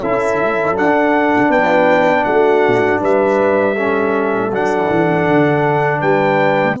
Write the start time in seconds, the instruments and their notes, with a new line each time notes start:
0.00 tuba C#4, trombone E4, horn A4, trumpet E5
0.76 trombone D4, tuba D4, trumpet F#5
1.49 tuba B3, horn B4, trumpet G5
2.24 tuba A3, horn F#4, trumpet F#5
3.00 tuba G3, horn B4, trumpet E5
3.74 trombone C#4, horn A4
4.51 tuba F#3, trombone D4, trumpet F#5
4.90 tuba E3
5.27 tuba D3
5.99 tuba G3, horn B4, trumpet G5